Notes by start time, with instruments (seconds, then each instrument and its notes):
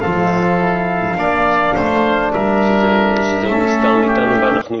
0.00 double bass F3, trombone F4, oboe A4, trumpet F5
0.58 trombone E4
1.15 double bass A#3, trombone D4, oboe D5
1.74 double bass A3, oboe C5
2.33 double bass G3, oboe A#4, trumpet E5
3.47 double bass A3, trombone C#4, oboe A4
4.06 oboe G4